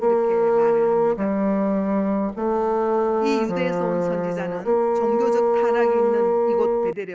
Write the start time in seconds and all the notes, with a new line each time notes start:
0.00 A#3
1.16 G3
2.35 A3
3.47 F3
4.64 A#3